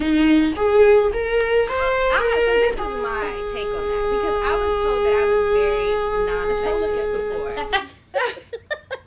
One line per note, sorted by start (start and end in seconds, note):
0.00 0.53 D#4
0.56 1.11 G#4
1.13 1.68 A#4
1.68 2.18 C5
2.18 2.74 A#4
2.78 7.78 G#4